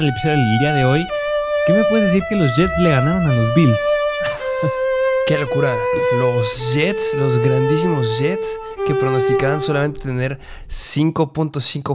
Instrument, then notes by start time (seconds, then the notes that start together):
violin
0.00 F#5
1.09 D5
2.19 E5
3.27 D5
4.39 C5
5.45 B4
6.59 A4
8.75 G4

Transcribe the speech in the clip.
en el episodio del día de hoy, ¿qué me puedes decir que los Jets le ganaron a los Bills? Qué locura. Los Jets, los grandísimos Jets, que pronosticaban solamente tener 5.5